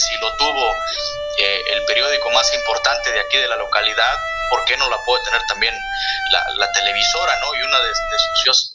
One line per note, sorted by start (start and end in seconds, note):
0.00 0.94 E5
0.95 3.75 D5
3.75 4.69 E5
4.70 5.64 A5
5.65 6.58 G5
6.58 7.51 F5
7.51 8.45 E5